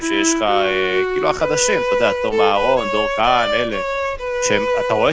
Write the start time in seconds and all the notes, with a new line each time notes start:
0.00 E4
0.47 F#4
1.39 B4
2.30 A4
2.54 B4
2.76 C#5
3.23 D5
3.71 C#5
4.18 B4